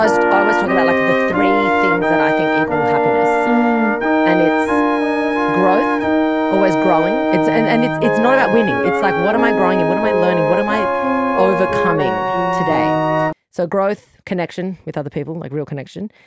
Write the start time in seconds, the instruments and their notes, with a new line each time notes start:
0.00 tuba A#3, trombone D4, horn F4, trumpet A#4
0.65 tuba C4, trombone G4, horn C5, trumpet D#5
1.31 tuba D4, trombone F4, horn A#4, trumpet F5
2.00 tuba D#4, trombone D#4, trumpet G5
2.68 tuba A#3, trombone D4, trumpet F5
4.00 tuba D#4, trombone D#4, trumpet G5
4.66 tuba D4, trombone F4, trumpet G#5
5.00 trombone D#4
5.35 trombone F4
5.99 trombone D#4, tuba D#4, trumpet G5
7.34 tuba D#3
8.00 tuba G#3, horn C5, trumpet G#5
8.66 trombone C#4, tuba C#4, horn G#4
8.84 trumpet F5
9.01 trumpet G5
9.31 tuba C4, trombone D#4, trumpet G#5
10.02 tuba G#3, horn C5
10.66 tuba C#4, trombone F4, horn C#5
11.01 tuba C4
11.35 tuba A#3
11.68 tuba G#3
11.97 tuba F#3, trombone F#4, trumpet A#5
12.33 tuba F3
12.67 tuba D#3, horn D#5